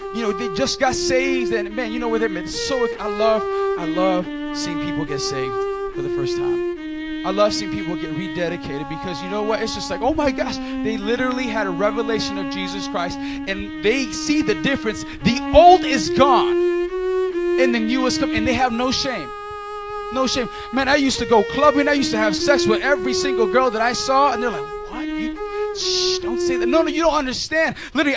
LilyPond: \new Staff \with { instrumentName = "viola" } { \time 4/4 \tempo 4 = 71 g'4 f'4 dis'4 ais'8 gis'8 | g'8 dis'8 d'4 g'4 f'4 | dis'2 cis'2 | c'4 cis'2. |
dis'2 cis'8 dis'8 f'4 | fis'8 f'8 dis'4 gis'2~ | gis'4 ais'4 dis'8 f'8 fis'4 | gis'4. dis'8 gis'8 fis'8 f'4 | }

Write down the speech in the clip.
you know, they just got saved and man, you know where they're, so, I love, I love seeing people get saved for the first time. I love seeing people get rededicated because you know what? It's just like, oh my gosh, they literally had a revelation of Jesus Christ and they see the difference. The old is gone and the new is come and they have no shame. No shame. Man, I used to go clubbing. I used to have sex with every single girl that I saw, and they're like, What? You Shh, don't say that. No, no, you don't understand. Literally,